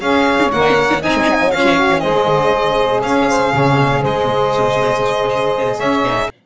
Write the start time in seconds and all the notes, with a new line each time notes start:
0.00 C#4 G#4 C#5 F5
0.51 A#3 A#4 F#5
1.00 C4 D#4 D#5 G#5
1.51 C#4 F4 C#5 F5
1.74 F#4
1.99 G#3 G#4 C5 D#5
3.02 C#4 C#5 F5
3.28 C5
3.53 C#3 C#5
4.01 G#3 C5 D#5
5.77 C#4 C#5 E5
6.05 D#4